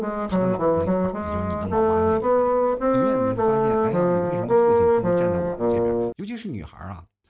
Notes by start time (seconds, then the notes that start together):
0.00 G#3
0.31 F#3
0.58 E3
0.85 F#3
1.12 G#3
1.70 A3
2.21 B3
2.80 C4
3.36 A3
3.91 F3
4.48 A#3
5.02 F3
5.57 A#2